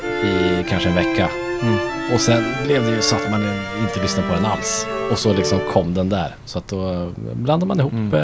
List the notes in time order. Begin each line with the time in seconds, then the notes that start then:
0.00 D4 F4 A4 F5
0.62 E4 C5 G5
1.26 F4 A5
1.58 D5
1.88 C#4 E4 E5
2.20 G5
2.54 A4
2.69 D4 D5 F5
2.96 C#5
3.30 A#3 A#4 D5
3.96 G3 E5
4.57 A3 A4 C#5
4.89 G4
5.20 D3 F#4 A4 D5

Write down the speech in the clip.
i kanske en vecka. Mm. Och sen blev det ju så att man inte lyssnade på den alls. Och så liksom kom den där. Så att då blandar man ihop Mm.